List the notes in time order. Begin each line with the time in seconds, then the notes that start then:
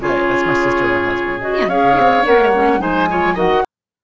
0.00 C#3 F4 G#4 C#5
1.40 F#4 D#5
1.67 C#4 G#4 C#5 F5
1.96 C4
2.25 A#3 A#4 F#5
2.53 C#4
2.78 G#3 D#4 C5 G#5
3.09 F4 C#5
3.34 D#3 F#4 D#5 F#5